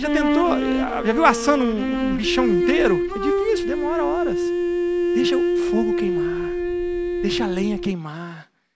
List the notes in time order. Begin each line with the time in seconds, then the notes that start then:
0.03 D4
0.44 C4
0.87 A#3
1.76 C4
2.22 F4
3.09 G4
3.51 F4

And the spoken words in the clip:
já tentou, já viu assando um bichão inteiro? É difícil, demora horas. Deixa o fogo queimar. Deixa a lenha queimar.